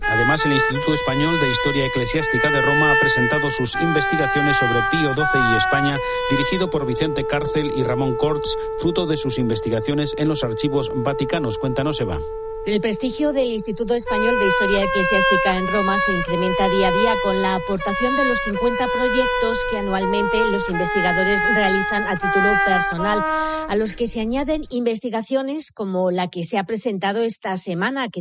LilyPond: \new Staff \with { instrumentName = "oboe" } { \time 4/4 \tempo 4 = 81 gis'8 a'8 b'2 a'4~ | a'4 g'2 fis'4 | b'4 a'2.~ | a'1~ |
a'2. b'4 | c''4 cis''4 b'2 | cis''4 b'2 ais'4 | gis'2 g'4 dis'4 | }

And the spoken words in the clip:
Además, el Instituto Español de Historia Eclesiástica de Roma ha presentado sus investigaciones sobre Pío XII y España, dirigido por Vicente Cárcel y Ramón Corts, fruto de sus investigaciones en los archivos vaticanos. Cuéntanos, Eva. El prestigio del Instituto Español de Historia Eclesiástica en Roma se incrementa día a día con la aportación de los 50 proyectos que anualmente los investigadores realizan a título personal, a los que se añaden investigaciones como la que se ha presentado esta semana, que